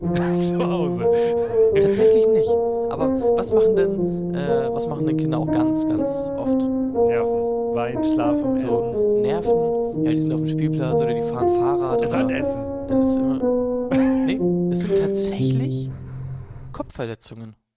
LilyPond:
\new Staff \with { instrumentName = "tuba" } { \time 4/4 \tempo 4 = 121 f2 ais4 a8 g8 | a4 ais4 c'8 ais8 a8 g8 | f4 ais4 dis4 dis'4 | cis'4 c'4 ais2 |
dis'8 d'8 c'8 ais8 gis4 ais4 | dis2 ais4 f'4 | ais8 c'8 cis'4 c'4 b4 | c'4 f4 g4 c4 | }